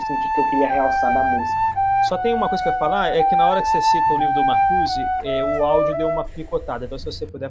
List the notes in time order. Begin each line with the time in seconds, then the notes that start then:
0.00 A5
0.69 G5
1.38 A5
1.75 G5
2.11 F#5
3.17 G5
3.50 A5
4.19 G5
4.86 F#5
5.25 E5
5.58 D5
5.91 E5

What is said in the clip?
sentido que eu queria realçar da música. Só tem uma coisa que eu ia falar, é que na hora que você cita o livro do Marcuse, é, o áudio deu uma picotada. Então, se você puder